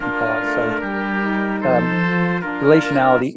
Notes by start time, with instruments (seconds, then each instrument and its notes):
0.00 cello A#3, saxophone D4, oboe F4, trumpet A#4
0.43 cello A3
0.80 cello G3, oboe G4
1.22 saxophone D#4
1.60 cello F3, oboe A4, trumpet C5
2.07 saxophone F4
2.41 cello A#3, saxophone D4, oboe F4, trumpet A#4